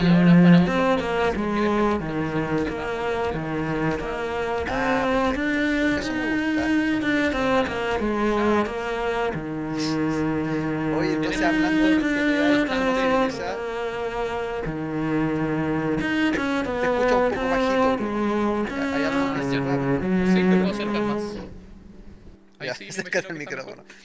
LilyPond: \new Staff \with { instrumentName = "cello" } { \time 4/4 \tempo 4 = 90 f4 c'8 ais8 gis4 dis4 | ais4 dis4 ais4 c'4 | d'4 dis'4. d'8 c'8 ais8 | gis4 ais4 dis2~ |
dis4 dis'4 d'4 c'4 | ais2 dis2 | dis'8 cis'8 b4 c'4 gis4 | cis'4 cis4 fis4 gis4 | }